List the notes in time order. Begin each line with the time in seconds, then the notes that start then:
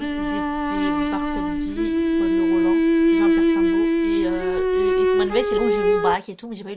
0.00 D4
1.76 E4
4.39 F#4
5.29 G#4